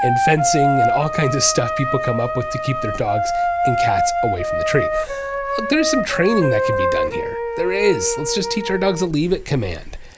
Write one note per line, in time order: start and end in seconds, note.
0.00 0.34 G5
0.36 0.99 F5
0.99 3.01 D#5
3.06 4.37 F5
4.37 5.05 D#5
5.07 5.71 C#5
5.71 6.05 D#5
6.09 6.41 C#5
6.41 7.09 C5
7.10 9.12 A#4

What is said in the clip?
and fencing and all kinds of stuff people come up with to keep their dogs and cats away from the tree. Look, there's some training that can be done here. There is. Let's just teach our dogs a leave it command.